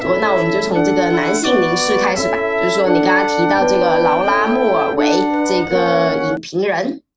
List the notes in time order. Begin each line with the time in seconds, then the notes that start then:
0.00 C#4 E4 A4 E5
0.72 D4 F#5
1.12 E4
1.43 B3 F#4 B4 D5
2.15 C#4 E4 A4 E5
2.84 D4 F#5
3.54 B3 B4 G5
4.23 C#4 E4 A4
4.94 D4 F#5
5.30 B4
5.69 A#3 C#4 C#5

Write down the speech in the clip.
我那我们就从这个男性凝视开始吧，就是说你刚刚提到这个劳拉穆尔维这个影评人。